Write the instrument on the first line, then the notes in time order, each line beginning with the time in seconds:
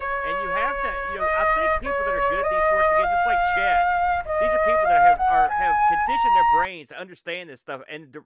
flute
0.00 C#5
1.18 D#5
1.84 C#5
2.43 D#5
3.02 F5
4.25 D#5
4.85 F5
5.17 F#5
5.48 G#5
6.06 A#5